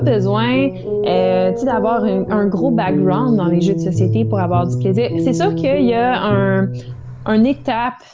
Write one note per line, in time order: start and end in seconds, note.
0.00 0.53 B2
0.53 0.82 F#3
0.85 1.11 G#3
1.11 1.68 A#3
1.69 2.26 B3
2.26 2.55 F#3
2.55 2.83 E3
2.86 3.40 D3
3.40 3.94 E3
3.94 4.51 A2
4.52 5.09 B2
5.10 5.67 E3
5.70 6.27 F#3
6.29 6.86 B2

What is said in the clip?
besoin euh, d'avoir un, un, gros background dans les jeux de société pour avoir du plaisir. C'est sûr qu'il y a un, une étape